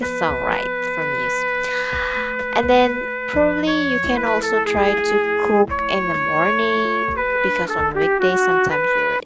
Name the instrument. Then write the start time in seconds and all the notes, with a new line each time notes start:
trumpet
0.01 B4
3.66 C#5
4.16 B4
4.42 A4
4.65 G#4
5.69 C#5
7.16 B4
7.68 A4
7.95 G4
8.20 F#4
8.70 B4